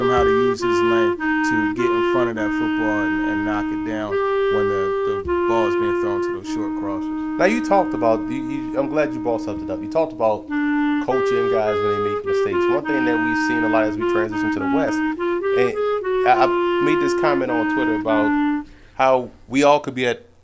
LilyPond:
\new Staff \with { instrumentName = "clarinet" } { \time 4/4 \tempo 4 = 103 g'4 f'4 dis'4 f'4 | dis'2. g'4~ | g'4 f'2 dis'4~ | dis'1~ |
dis'2 d'4 g'4 | gis'4 g'8 f'8 dis'2 | f'8 dis'8 cis'8 dis'8 f'8 g'8 gis'8 fis'8 | f'2 dis'4 d'4 | }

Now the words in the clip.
him how to use his length to get in front of that football and, and knock it down when the, the ball is being thrown to those short crossers. Now, you talked about, you, you, I'm glad you brought something up. You talked about coaching guys when they make mistakes. One thing that we've seen a lot as we transition to the West, and I made this comment on Twitter about how we all could be at